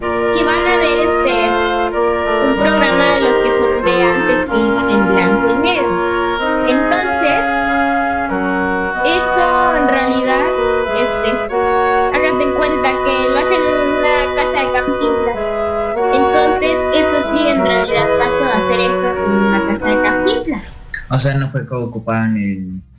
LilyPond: <<
  \new Staff \with { instrumentName = "flute" } { \time 4/4 \tempo 4 = 94 d''4. dis''8 f''4 d''4 | dis''8 d''8 c''2 ais'4~ | ais'4 cis''4 dis''4 f''4~ | f''4 ais'4 dis''2~ |
dis''4 e''4 fis''4 dis''4~ | dis''1 | e''4 fis''4 dis''4 e''4 | dis''8 cis''2~ cis''8 b'4 | }
  \new Staff \with { instrumentName = "oboe" } { \time 4/4 ais'2 c''4 ais'4~ | ais'2 a'4 f'4~ | f'4 ais'4. gis'4.~ | gis'4 fis'2. |
b'2 cis''4 b'4~ | b'1~ | b'4 cis''4 b'4. ais'8 | b'2 ais'4 fis'4 | }
  \new Staff \with { instrumentName = "clarinet" } { \time 4/4 f'1 | dis'8 f'8 g'4 f'8 dis'8 cis'4~ | cis'4 f'4 dis'4 cis'4~ | cis'2 b2 |
fis'4 gis'4 fis'2~ | fis'1 | gis'4 fis'2 e'8 fis'8 | gis'4 fis'4. e'8 dis'4 | }
  \new Staff \with { instrumentName = "bassoon" } { \time 4/4 ais,4 ais4 a4 ais8 a8 | g8 f8 dis4 f4 ais,4~ | ais,4 ais4 c'4 cis'4 | cis4 fis4 b2~ |
b8 ais8 gis4 ais4 b4~ | b2.~ b8 ais8 | gis4 ais4 b8 dis'8 gis8 fis8 | e4 fis4 fis,4 b,4 | }
>>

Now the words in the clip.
que van a ver este un programa de los que son de antes que iban en blanco y negro. Entonces, eso en realidad, este, hágate en cuenta que lo hacen en una casa de cantinflas. Entonces, eso sí, en realidad pasó a hacer eso en la casa de cantinflas. O sea, no fue que ocupaban el.